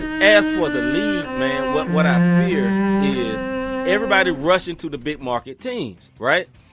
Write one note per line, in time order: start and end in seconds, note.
0.00 0.63 D#4
0.63 1.24 D4
1.24 1.86 C4
1.86 2.49 F3
2.50 3.13 G3
3.14 4.40 C4